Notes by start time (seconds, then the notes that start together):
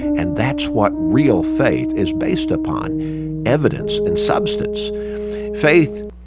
0.00 D4
0.92 D#4
2.79 D#3
3.78 G#3